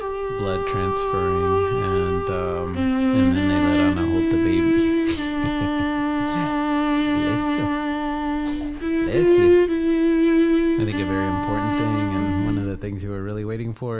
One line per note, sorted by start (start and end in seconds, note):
0.00 2.73 G4
2.74 3.35 C4
3.35 3.95 D4
3.96 5.17 E4
5.17 8.80 D4
8.81 9.12 E4
9.12 9.68 F4
9.68 10.89 E4
10.91 12.72 D4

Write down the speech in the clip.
blood transferring and um, and then they let Anna hold the baby. Bless you. Bless you. I think a very important thing and one of the things you were really waiting for.